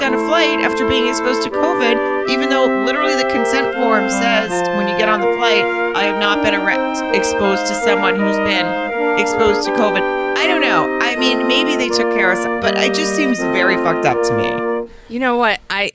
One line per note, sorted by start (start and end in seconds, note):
0.00 0.74 A3
0.00 1.49 A3
0.00 0.77 E4
0.00 1.49 C5
0.76 1.50 E4
0.76 1.50 A4
1.49 2.23 B3
1.49 2.23 D4
1.49 2.98 G4
1.49 2.24 D5
2.23 2.98 C4
2.23 3.35 C4
2.23 3.72 E5
2.99 3.72 G4
2.99 5.19 C5
3.35 3.72 A#3
3.72 4.10 A3
3.72 4.45 C4
3.72 4.46 F5
4.10 4.44 G3
4.44 5.18 F3
4.44 5.93 F4
4.50 5.19 A5
5.19 5.94 A#3
5.19 6.67 A#4
5.19 5.93 F5
5.93 6.30 D#4
5.93 7.81 D#4
5.93 7.42 G5
6.30 6.67 D4
6.70 7.07 C4
6.70 7.82 C5
7.08 7.44 A#3
7.43 7.79 G#3
7.43 8.17 F5
7.79 8.16 A#3
7.79 8.17 D4
7.79 8.53 A#4
8.16 8.53 G3
8.16 8.91 D#4
8.16 8.52 D#5
8.52 8.91 G#3
8.52 8.88 C5
8.52 9.63 F5
8.88 9.63 A#3
8.88 10.41 D4
8.88 9.25 A#4
9.29 9.64 G#4
9.63 10.37 B3
9.63 11.12 G4
9.63 10.37 G5
10.37 11.14 C4
10.37 11.14 D#4
10.37 11.85 D#5
11.14 11.87 A3
11.14 11.87 C4
11.14 12.60 F4
11.87 13.33 A#3
11.87 12.61 A#3
11.87 12.62 D5
12.60 13.35 G3
12.60 13.35 G4
12.60 14.10 D#5
13.33 14.11 A3
13.33 14.07 C4
13.33 14.85 F4
14.10 14.85 A#3
14.10 14.86 A#3
14.10 14.85 D5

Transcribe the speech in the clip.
on a flight after being exposed to COVID, even though literally the consent form says when you get on the flight, I have not been exposed to someone who's been exposed to COVID. I don't know. I mean, maybe they took care of, but it just seems very fucked up to me. You know what? I